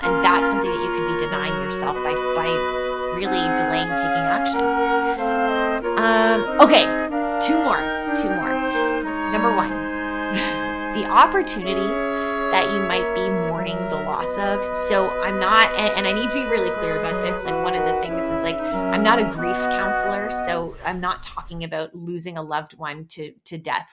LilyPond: <<
  \new Staff \with { instrumentName = "flute" } { \time 4/4 \tempo 4 = 93 ais'4 cis''2 dis''4~ | dis''4 fis''4 f''4 fis''4 | f''8 dis''8 cis''4 dis''4 f''4 | g''2 ais''4 gis''4~ |
gis''2 e''2~ | e''2 dis''2~ | dis''2. fis''4 | e''2 dis''2 | }
  \new Staff \with { instrumentName = "oboe" } { \time 4/4 f'4 ais'2 b'4~ | b'4 gis'2 ais'4 | c''4 ais'4. gis'8 ais'4~ | ais'4 c''4 cis''4 c''4~ |
c''2 cis''2~ | cis''4 ais'4 b'2~ | b'1~ | b'4 ais'4 fis'2 | }
  \new Staff \with { instrumentName = "clarinet" } { \time 4/4 cis'4 f'4 fis'2~ | fis'4 dis'4 cis'2 | c'4 f'4 dis'4 d'4 | dis'1~ |
dis'2 gis'2 | fis'1~ | fis'2 gis'4 fis'4 | e'8. dis'16 cis'4 b2 | }
  \new Staff \with { instrumentName = "bassoon" } { \time 4/4 ais2 fis4 b4~ | b4 c'4 cis'4 ais4 | a4 ais4 c'4 d'4 | dis'8 d'8 c'8 ais8 gis8 g8 gis4~ |
gis2 cis'2 | ais4 fis4 b2~ | b4. ais8 gis8 fis8 e8 dis8 | cis4 fis4 b,2 | }
>>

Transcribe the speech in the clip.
And that's something that you could be denying yourself by by really delaying taking action. Um, okay, two more. Two more. Number one, the opportunity that you might be mourning the loss of. So I'm not, and, and, I need to be really clear about this. Like, one of the things is like, I'm not a grief counselor. So I'm not talking about losing a loved one to, to death.